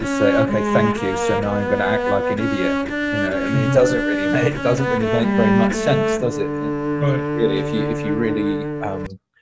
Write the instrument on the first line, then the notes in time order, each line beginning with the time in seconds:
cello
0.02 C#4
0.48 G#3
0.95 A#3
1.43 B3
2.38 C#4
2.89 D4
3.32 C#4
3.80 D4
4.56 C#4
4.77 B3
5.01 A3
5.22 G3
5.72 A3
6.20 D3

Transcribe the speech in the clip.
is say, okay, thank you. So now I'm going to act like an idiot. You know, I mean, it doesn't really make, it doesn't really make very much sense, does it? Right. Really, if you if you really um,